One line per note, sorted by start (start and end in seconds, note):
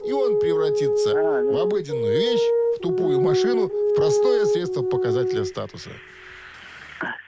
0.00 1.85 G#4
1.88 2.79 A#4
2.79 3.68 F#4
3.68 4.61 G#4
4.62 5.54 F#4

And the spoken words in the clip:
и он превратится А, ну. в обыденную вещь, в тупую машину, в простое средство показателя статуса.